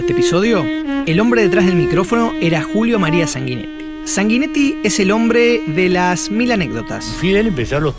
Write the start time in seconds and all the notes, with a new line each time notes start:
0.00 F4
0.44 D#4
0.84 C#4
1.06 D#4
1.26 F4
2.06 D#4
2.91 D4
3.34 D#4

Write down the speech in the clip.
este episodio, el hombre detrás del micrófono era Julio María Sanguinetti. Sanguinetti es el hombre de las mil anécdotas. Fidel empezó los